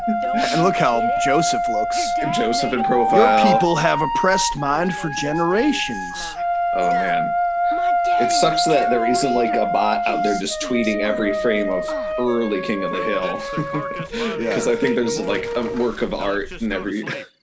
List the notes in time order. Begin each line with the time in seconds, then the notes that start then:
0.00 F5
2.74 G5
3.63 A#5
4.56 G#5
6.34 F5
10.47 D#5
12.26 C#5
14.10 A#4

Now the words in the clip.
And look how Joseph looks. Joseph in profile. Your profile. people have oppressed mind for generations. Oh man. It sucks that there isn't like a bot out there just tweeting every frame of early King of the Hill. Because I think there's like a work of art in every